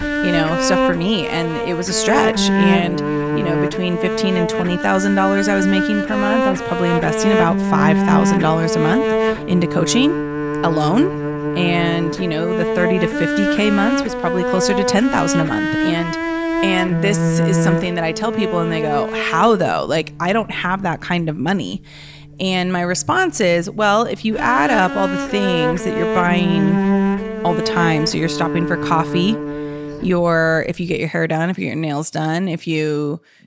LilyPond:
\new Staff \with { instrumentName = "cello" } { \time 4/4 \tempo 4 = 64 d'8 c'8 ais4 a8 g8 d4 | a4 d'4. c'8 ais8 a8 | g4 a4 d2~ | d4 a4 d'8 cis'8 b4 |
cis'8 dis'8 e'4 e4 a4~ | a4 d2.~ | d2 d'8 cis'8 b8 a8 | g4 a4 d2 | }